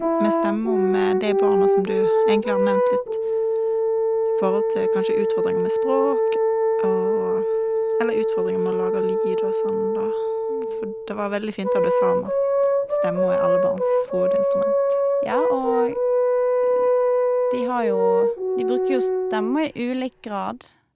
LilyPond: \new Staff \with { instrumentName = "horn" } { \time 4/4 \tempo 4 = 98 e'4 fis'4 g'4 a'4 | b'4 a'2.~ | a'1~ | a'1~ |
a'2. b'4 | cis''4 d''8 cis''4 b'8 cis''4~ | cis''4 b'8 ais'8 b'2~ | b'4 ais'4 fis'2 | }